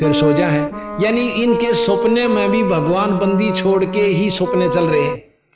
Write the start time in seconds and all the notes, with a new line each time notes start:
0.00 D4
0.70 G#3
1.45 A#3
2.21 B3
2.94 F#3
4.42 B3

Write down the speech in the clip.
फिर सो जा है। यानी इनके सपने में भी भगवान बंदी छोड़ के ही सपने चल रहे हैं।